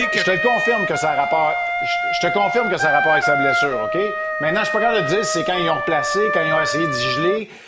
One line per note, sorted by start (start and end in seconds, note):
0.00 0.91 D#5
0.92 2.77 F5
2.77 3.21 G5
3.21 3.68 F5
3.69 5.53 D#5
5.53 7.38 D5